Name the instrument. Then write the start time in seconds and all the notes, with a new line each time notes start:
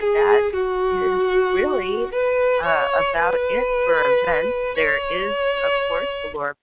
violin
0.00 G#4
0.53 F#4
2.11 B4
2.63 C#5
3.16 B4
4.74 C#5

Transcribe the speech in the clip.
that is really uh, about it for events. There is, of course, the Laura